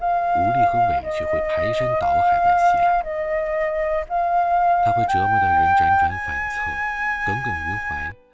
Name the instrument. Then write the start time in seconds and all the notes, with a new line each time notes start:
flute
0.00 F5
1.02 D#5
2.01 F5
3.03 D#5
4.09 F5
5.07 G5
6.08 G#5